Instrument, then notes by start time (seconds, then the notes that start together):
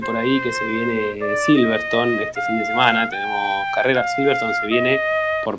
trumpet
0.01 C5
1.20 D5
1.54 D#5
2.35 F5
3.11 G5
3.93 F5
4.70 D#5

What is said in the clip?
por ahí que se viene Silverstone este fin de semana, tenemos carrera, Silverstone se viene por